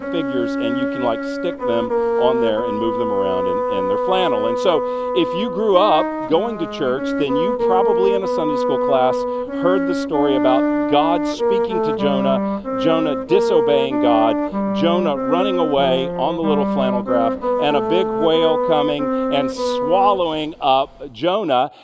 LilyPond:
\new Staff \with { instrumentName = "bassoon" } { \time 4/4 \tempo 4 = 95 cis'2~ cis'8 b8 ais4 | b1~ | b4 dis'4 gis4 cis'8 b8 | ais4 b2 cis'4 |
d'2 ais8 a8 g4 | c'4 ais4 d'4 g4 | c'4 f4 g4 c'8 b8 | a4 b4 c'4 b4 | }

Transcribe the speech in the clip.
figures and you can like stick them on there and move them around and, and they're flannel. And so if you grew up going to church, then you probably in a Sunday school class heard the story about about God speaking to Jonah, Jonah disobeying God, Jonah running away on the little flannel graph, and a big whale coming and swallowing up Jonah.